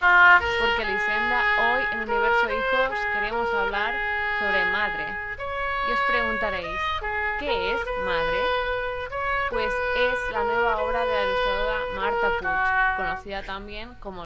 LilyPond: \new Staff \with { instrumentName = "oboe" } { \time 4/4 \tempo 4 = 145 f'4 ais'4 gis'2~ | gis'4 ais'4 c''4 gis'4 | ais'4 gis'2.~ | gis'4 cis''2. |
dis''4 gis'4 ais'4 b'4~ | b'2 cis''4 b'4~ | b'4 ais'4 b'2~ | b'4 ais'4 fis'2 | }